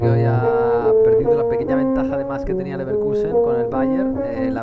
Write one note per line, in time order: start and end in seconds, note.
0.00 0.41 A#2
0.41 0.82 A#3
0.82 1.23 A3
1.24 1.65 A#3
1.67 2.08 C4
2.08 2.46 C#4
2.46 2.87 F#3
2.87 3.29 G#3
3.30 3.72 A#3
3.72 4.14 C4
4.15 4.35 C#4
4.35 4.56 C4